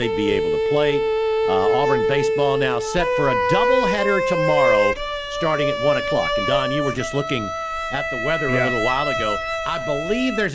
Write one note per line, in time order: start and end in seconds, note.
0.00 2.98 A4
2.98 3.95 B4
3.95 4.95 C5
4.95 6.95 D5
6.96 10.46 E5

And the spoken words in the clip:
they'd be able to play. Uh, Auburn baseball now set for a doubleheader tomorrow starting at 1 o'clock. And Don, you were just looking at the weather yeah. a little while ago. I believe there's